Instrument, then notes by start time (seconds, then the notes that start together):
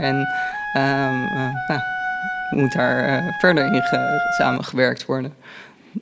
clarinet
0.00 F#5
0.51 G#5
1.53 F#5
2.57 G#5
3.57 F5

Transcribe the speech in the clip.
En ehm, eh, nou, moet daar eh, verder in ge- samengewerkt worden.